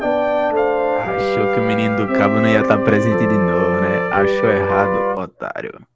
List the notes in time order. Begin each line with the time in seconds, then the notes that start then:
0.00 B3 D4 D5 G5
0.50 A3 C5
0.56 F5
1.04 G3 G4 B4
2.07 C4 C5 E5
2.59 D5
3.10 F3 A4
4.12 G3 G4 B4
4.68 F4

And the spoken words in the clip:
Achou que o menino do Cabo não ia estar presente de novo, né? Achou errado, otário.